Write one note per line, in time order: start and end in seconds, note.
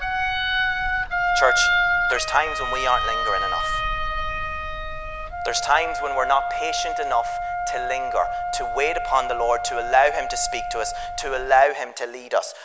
0.00 1.05 F#5
1.10 2.14 F5
2.14 5.30 D#5
5.30 11.61 F5